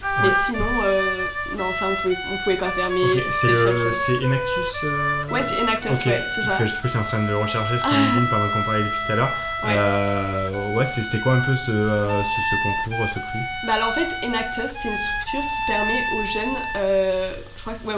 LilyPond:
\new Staff \with { instrumentName = "oboe" } { \time 4/4 \tempo 4 = 114 g'4 d''2 e''4 | fis''4 d''8 cis''8 d''4 cis''4 | b'4 d''4 e''4 fis''4~ | fis''4 e''2.~ |
e''1 | fis''2. a''4~ | a''8 g''8 fis''2. | gis''4 a''2. | }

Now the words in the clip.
Mais sinon, euh, non, ça, on pouvait, on pouvait pas faire. Mais. C'est le c'est Enactus euh, Ouais, c'est Enactus, Ok, ouais, c'est Parce ça. que du coup, j'étais en train de le rechercher sur LinkedIn pendant qu'on parlait depuis tout à l'heure. Ouais. Euh, ouais, c'était quoi un peu ce, euh, ce, ce concours, ce prix? Bah alors en fait, Enactus, c'est une structure qui permet aux jeunes, je crois, ouais,